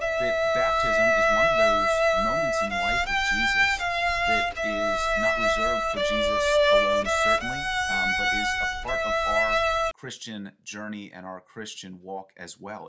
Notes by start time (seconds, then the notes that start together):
0.00 E5
2.70 F5
3.06 G5
3.79 F5
4.56 E5
5.96 D5
7.05 E5
7.40 F#5
8.88 E5